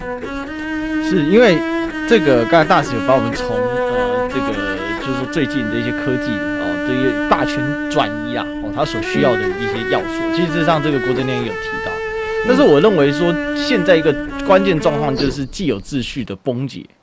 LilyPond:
\new Staff \with { instrumentName = "cello" } { \time 4/4 \tempo 4 = 126 b8 cis'8 dis'2 e'4 | dis'4 e'8 dis'8 cis'4 b4~ | b4 cis'8 d'8 e'8 cis'8 d'4~ | d'1~ |
d'2~ d'8 e'8 fis'4 | g'8 fis'8 e'4 d'8 e'8 fis'8 gis'8 | a'2. d'4~ | d'2 cis'4 a4 | }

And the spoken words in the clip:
是因为。这个刚才大使有把我们从呃这个就是说最近的一些科技哦，这些霸权转移啊哦，它所需要的一些要素，其实事实上这个郭正亮也有提到，但是我认为说现在一个关键状况就是既有秩序的崩解，